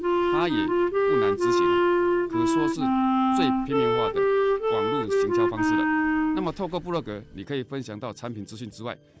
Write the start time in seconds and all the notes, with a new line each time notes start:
0.00 F4
0.46 D#4
0.67 F4
0.91 G4
1.37 F4
2.28 E4
2.76 C4
3.68 A4
4.13 G4
4.59 A4
5.08 G4
5.27 F4
5.53 D#4